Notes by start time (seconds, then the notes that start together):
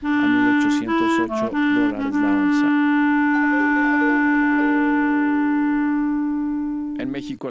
0.02 D4
0.85 E4
1.28 A3
1.51 D4
1.94 C#4
2.10 D4